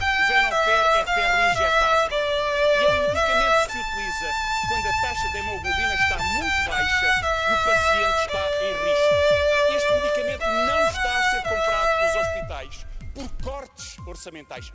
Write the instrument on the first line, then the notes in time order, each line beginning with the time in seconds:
violin
0.00 G5
0.50 E5
1.06 F5
1.55 E5
2.10 D5
3.15 E5
3.68 A5
5.63 G5
6.18 A5
6.41 G5
6.71 F#5
7.22 E5
8.28 D5
10.40 E5
10.93 F#5
11.44 E5